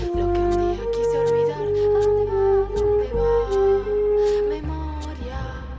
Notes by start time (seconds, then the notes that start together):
0.00 F4
0.78 A#4
1.55 G#4
2.28 G4
2.67 G#4
3.10 A#4
3.46 G4
3.83 G#4